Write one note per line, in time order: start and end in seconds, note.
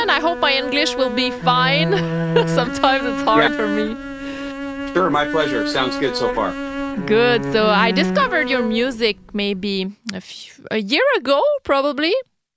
0.00 1.39 B3
1.41 2.65 E3
2.66 3.28 C#4
3.28 3.87 D4
3.87 5.10 C#4
5.16 5.74 D4
5.74 6.04 C#4
6.04 6.35 B3
6.37 6.97 C#4
6.97 7.58 C#3
7.58 8.20 F#3
8.23 8.85 B3